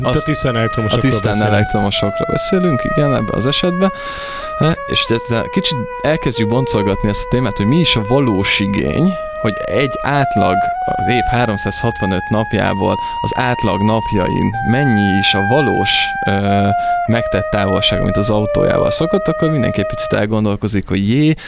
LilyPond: \new Staff \with { instrumentName = "flute" } { \time 4/4 \tempo 4 = 95 dis''2 fis''4 e''4 | dis''4 cis''2 dis''8 cis''8 | b'2 ais'4 b'4~ | b'2 dis''2 |
f''4 fis''4 gis''2 | ais''2. g''4~ | g''2 f''4 dis''4~ | dis''4 d''4 dis''2 | }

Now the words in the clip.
Azt, a tisztán elektromosokról A tisztán beszélünk. elektromosokról beszélünk, igen, ebben az esetben. És kicsit elkezdjük boncolgatni ezt a témát, hogy mi is a valós igény, hogy egy átlag az év 365 napjából az átlag napjain mennyi is a valós ö, megtett távolság, amit az autójával szokott, akkor mindenki egy picit elgondolkozik, hogy jé,